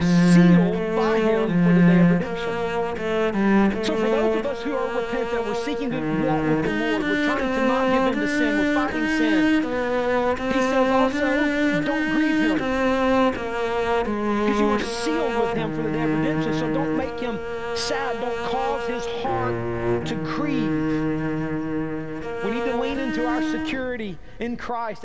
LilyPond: \new Staff \with { instrumentName = "cello" } { \time 4/4 \tempo 4 = 81 f4 a4 f4 ais4 | a8 g8 a4 ais2 | dis4 dis'8 d'8 c'4 d'4 | dis'4 b4 c'4 d'4 |
dis'4 c'4 ais4 gis4 | ais4 dis2 ais4~ | ais2 ais,4 dis4~ | dis2 ais4 dis'4 | }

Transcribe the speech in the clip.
sealed by him for the day of redemption. So, for those of us who are repentant, we're seeking to walk with the Lord, we're trying to not give in to sin, we're fighting sin. He says also, don't grieve him because you were sealed with him for the day of redemption. So, don't make him sad, don't cause his heart to grieve. We need to lean into our security in Christ